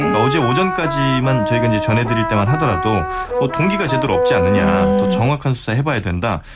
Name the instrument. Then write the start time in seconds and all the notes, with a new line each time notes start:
trombone
0.00 G#4
0.40 F#4
0.83 E4
1.23 D#4
2.06 E4
2.46 F#4
3.28 B3
3.48 E4
3.87 D#4
4.09 B3